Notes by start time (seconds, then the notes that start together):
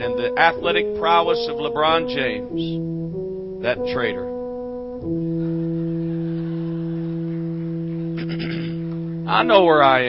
0.00 B3
0.62 G#3
1.23 A#3
1.88 B3
2.49 E3
3.11 F#3
3.76 B3
5.01 E3
9.36 E4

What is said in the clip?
and the athletic prowess of LeBron James, that traitor. I know where I